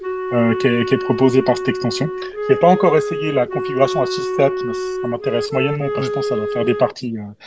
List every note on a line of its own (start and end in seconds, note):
0.00 2.31 F#4
2.32 3.47 G#4
3.47 5.19 F#4
5.19 5.48 G#4
5.49 5.77 A4
5.78 6.92 G#4